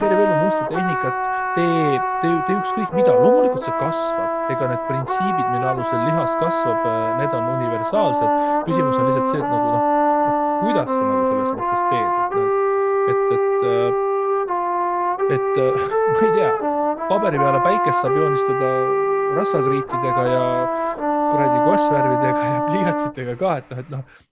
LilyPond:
\new Staff \with { instrumentName = "trombone" } { \time 4/4 \tempo 4 = 83 dis'4 fis'2. | b4 e'2 fis'4 | e'2. d'4 | c'4 d'2 c'4 |
f'4 g'2. | f'4 g'4 a'4 d'8 e'8 | f'4 g'2~ g'8 f'8 | e'4 d'2. | }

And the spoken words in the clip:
terve elu musta tehnikat, tee, tee, tee ükskõik mida, loomulikult sa kasvad, ega need printsiibid, mille alusel lihas kasvab, need on universaalsed. küsimus on lihtsalt see, et nagu noh, noh, kuidas sa nagu selles mõttes teed, et noh, et, et, et, et ma ei tea, paberi peale päikest saab joonistada rasvakriitidega ja kuradi guaššvärvidega ja pliiatsitega ka, et noh, et noh,